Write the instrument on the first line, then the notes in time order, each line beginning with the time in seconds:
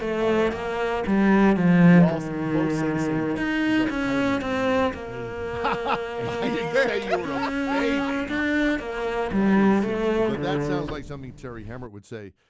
cello
0.00 A3
0.51 A#3
1.07 G3
1.56 F3
2.10 D#3
3.36 D#4
3.89 C#4
4.41 C4
4.93 A#3
7.24 C#4
8.28 D4
8.79 A#3
9.32 G3
9.83 A3
10.35 D3